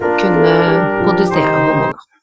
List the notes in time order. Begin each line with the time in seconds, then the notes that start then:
0.00 A#3 D4 F4 A#4
0.32 A3
0.65 G3 G4
1.00 F3
1.30 D#3 D#4 C5